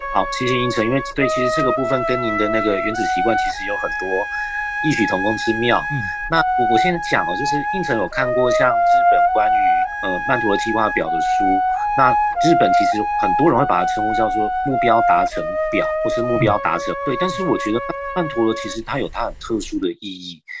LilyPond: \new Staff \with { instrumentName = "flute" } { \time 4/4 \tempo 4 = 102 cis''2 dis''4 e''4~ | e''4 fis''4 gis''2~ | gis''2~ gis''8. fis''4 gis''16~ | gis''4.~ gis''16 dis''4 f''4 fis''16~ |
fis''8. gis''2 fis''4~ fis''16 | gis''4 f''4 gis''4 fis''4~ | fis''4 f''4 dis''2 | cis''1 | }